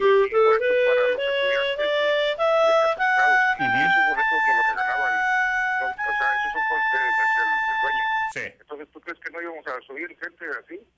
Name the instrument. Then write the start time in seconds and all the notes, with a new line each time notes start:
clarinet
0.00 G4
0.31 A4
0.59 B4
1.17 C#5
1.77 D5
2.37 E5
2.97 F#5
3.57 G5
4.15 A5
4.75 F#5
5.97 G#5
6.54 A5